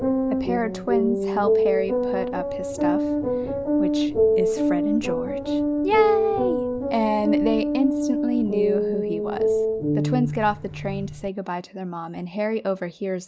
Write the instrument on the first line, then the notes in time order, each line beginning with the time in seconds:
tuba
0.00 C4
0.45 F#3
0.87 G3
1.43 A3
1.88 B3
2.32 C#4
2.78 D4
3.23 B3
3.45 C#4
3.65 D4
4.14 A3
4.56 D4
5.04 B3
5.25 C#4
5.45 D4
5.91 A3
6.36 B3
6.80 C#4
7.23 D4
8.49 G#3
9.37 A3
9.80 D3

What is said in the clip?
A pair of twins help Harry put up his stuff, which is Fred and George. Yay! And they instantly knew who he was. The twins get off the train to say goodbye to their mom, and Harry overhears